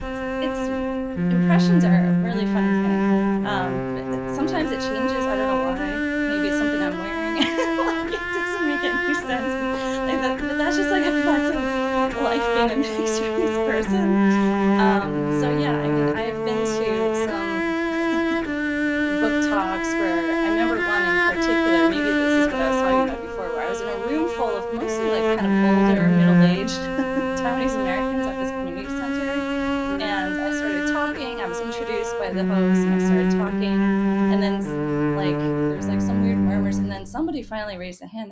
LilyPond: \new Staff \with { instrumentName = "cello" } { \time 4/4 \tempo 4 = 52 c'4 f4 g4 c4 | c'4 d'4 e'4 f'4 | c'4 d'4 c'8 ais8 a4 | g4 d4 a4 e'4 |
d'4 e'4 f'8 e'8 d'8 c'8 | ais4. a8 g8 f8 c'4~ | c'4 cis'4 d'4 ais4 | fis4 g4 d4 g,4 | }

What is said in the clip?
it's impressions are a really funny thing. Um, sometimes it changes. I don't know why. Maybe it's something I'm wearing. like it doesn't make any sense. Like that, but that's just like a fact of life being a mixed race person. Um, so yeah, I mean, I've been to some book talks where I remember one in particular, maybe this is what I was talking about before, where I was in a room full of mostly like kind of older, middle aged Taiwanese Americans at this community center. Mm-hmm. And I started talking. I was introduced by the host and I started talking. And then, like, there's like some weird murmurs. And then somebody finally raised a hand.